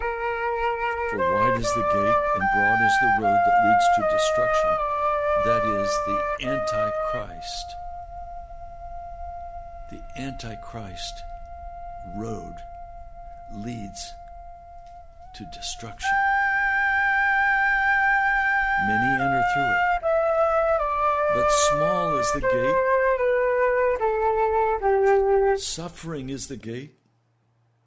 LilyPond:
\new Staff \with { instrumentName = "flute" } { \time 4/4 \tempo 4 = 75 ais'4. c''8 d''4 g''4 | f''4 dis''4 d''2 | dis''4 f''2.~ | f''1~ |
f''1 | g''1 | f''4 e''4 d''2 | c''4 b'4 a'4 g'4 | }